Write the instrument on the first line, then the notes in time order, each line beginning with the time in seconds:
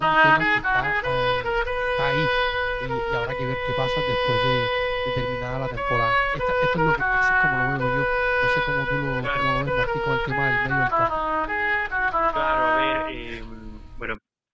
oboe
0.01 D#4
0.39 G#4
0.63 F#4
0.82 G#4
1.03 B4
1.44 A#4
1.65 B4
2.89 A#4
3.28 B4
5.76 C#5
6.38 B4
6.77 A#4
6.99 F#4
7.79 B4
9.23 C#5
9.66 B4
9.86 A#4
10.29 G#4
10.69 F#4
10.90 E4
11.08 D#4
11.47 G#4
11.90 F#4
12.12 E4
12.32 D#4